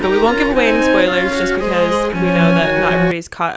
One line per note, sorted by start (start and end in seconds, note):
0.00 0.24 D#4
0.00 0.26 G4
0.00 0.56 A#4
0.00 0.54 A#5
0.24 0.50 C#4
0.24 0.52 F4
0.53 1.07 C4
0.53 1.05 D#4
0.53 1.08 C5
0.53 1.05 G#5
1.05 1.60 C#4
1.05 1.33 F4
1.05 1.60 C#5
1.05 1.58 F5
1.34 1.59 F#4
1.59 2.12 G#3
1.59 2.11 G#4
1.59 2.12 C5
1.59 2.11 D#5
2.13 2.62 F3
2.13 2.63 C#4
2.13 3.11 C#5
2.13 3.11 G#5
2.62 2.88 D#3
2.62 3.11 F#4
2.89 3.11 F3